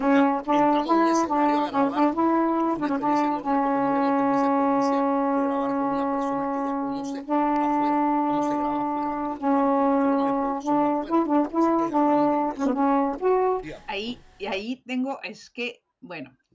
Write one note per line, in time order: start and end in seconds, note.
0.00 0.42 C#4
0.45 0.85 D4
0.85 1.27 E4
1.27 1.69 D4
1.70 1.91 C#4
1.93 2.13 D4
2.13 2.77 E4
2.79 2.87 D4
2.87 2.98 C#4
2.99 3.40 D4
3.40 7.23 C#4
7.25 9.37 D4
9.37 10.62 C#4
10.62 11.05 D4
11.07 11.26 E4
11.26 11.47 D4
11.50 11.89 E4
11.89 12.53 D4
12.56 12.66 C#4
12.66 12.73 B3
12.73 13.16 C#4
13.19 13.62 F#4